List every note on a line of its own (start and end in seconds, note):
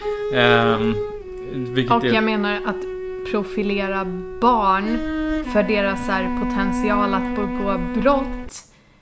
0.00 1.21 G#4
1.21 4.84 F#4
4.85 5.44 D#4
5.44 8.47 B3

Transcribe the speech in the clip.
Eh, Och är, jag menar att profilera barn för deras här, potential att begå brott